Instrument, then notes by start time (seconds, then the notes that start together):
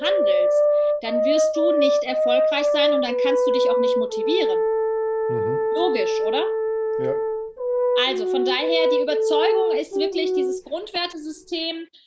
horn
0.00 D5
1.04 D#5
1.54 D5
2.06 D#5
2.56 D5
3.07 B4
4.09 A4
7.57 B4
8.07 F#4
8.58 B4
9.07 A4
9.91 G4
10.11 F#4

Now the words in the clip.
handelst, dann wirst du nicht erfolgreich sein und dann kannst du dich auch nicht motivieren. Mhm. Logisch, oder? Ja. Also von daher, die Überzeugung ist wirklich dieses Grundwertesystem,